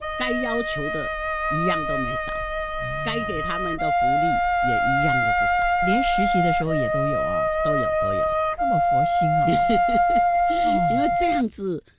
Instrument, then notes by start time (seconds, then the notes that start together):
flute
0.00 D#5
3.77 F5
6.66 D#5
8.57 F5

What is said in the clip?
该要求的一样都没少，哦。该给他们的福利也一样都不少，连实习的时候也都有啊，都有都有，这么佛心啊。哦。因为这样子